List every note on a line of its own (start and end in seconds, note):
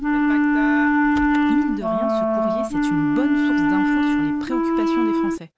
0.00 1.79 D4
1.80 2.69 A3
2.69 4.47 D4
4.47 5.36 E4